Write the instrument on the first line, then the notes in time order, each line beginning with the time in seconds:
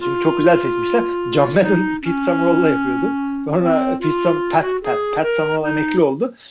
clarinet
0.00 F4
1.60 D#4
2.01 C#4
3.59 C4
3.99 F4
4.59 F#4
4.81 G#4
5.20 A#4
5.60 D#4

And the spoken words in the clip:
Çünkü çok güzel seçmişler. John Madden Pete Summerall'la yapıyordu. Sonra Pete Sum, Pat, Pat, Pat Summerall emekli oldu.